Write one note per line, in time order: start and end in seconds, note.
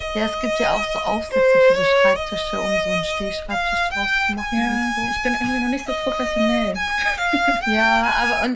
0.00 1.29 D#5
1.31 1.74 C5
1.74 2.15 C#5
2.15 3.46 D#5
3.49 3.90 F5
3.90 4.34 G5
4.37 5.86 G#5
5.86 6.73 D#5
6.75 7.17 G#5
7.17 7.61 F5
7.61 8.03 G5
8.03 8.46 G#5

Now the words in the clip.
Ja, es gibt ja auch so Aufsätze für so Schreibtische, um so einen Stehschreibtisch draus zu machen. Ja, so. ich bin irgendwie noch nicht so professionell. ja, aber und